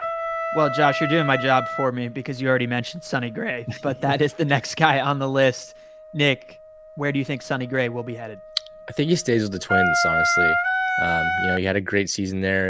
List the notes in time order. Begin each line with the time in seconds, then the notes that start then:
0.00 E5
1.90 D#5
9.69 F5
10.64 F#5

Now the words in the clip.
Well, Josh, you're doing my job for me because you already mentioned Sonny Gray, but that is the next guy on the list. Nick, where do you think Sonny Gray will be headed? I think he stays with the Twins, honestly. Um, you know, he had a great season there.